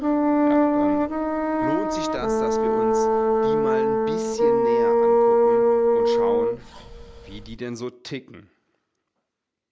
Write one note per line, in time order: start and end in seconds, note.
0.00 1.09 D4
1.09 2.18 D#4
2.20 4.36 A3
4.36 6.55 A#3